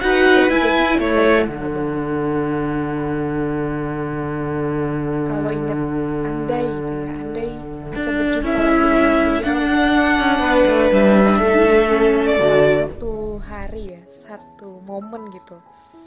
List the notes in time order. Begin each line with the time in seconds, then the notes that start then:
0.00 D#4 F#4 B4 F#5
0.48 E4 G#5
0.97 A3 A4 C#5
1.45 D3 D4 F#5
7.95 D4
8.42 C#4 E4 E5
9.42 D4 F#5
10.19 C#4
10.39 B3 B4
10.65 A3
10.91 G3 E5
11.37 A3 A4
11.88 C#4
12.26 D5
12.39 D3 F#4